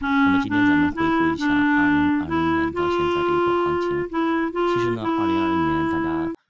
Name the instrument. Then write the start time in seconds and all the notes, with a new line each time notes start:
clarinet
0.01 C#4
0.47 D4
0.93 E4
1.37 D4
2.26 E4
2.72 F4
4.09 E4
4.51 F4
5.01 E4